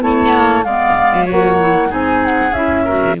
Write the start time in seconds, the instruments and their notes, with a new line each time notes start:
0.00 bassoon A3, clarinet E4, oboe C#5, flute A5
0.64 bassoon G#3, clarinet B3, oboe D5, flute F5
1.25 clarinet F#4, oboe C#5, flute F#5
1.31 bassoon A#3
1.59 clarinet E4
1.88 bassoon C4, clarinet D#4, oboe G#4, flute G#5
2.24 flute F#5
2.51 bassoon C#4, clarinet E4, flute E5
2.84 clarinet F#4, oboe A#4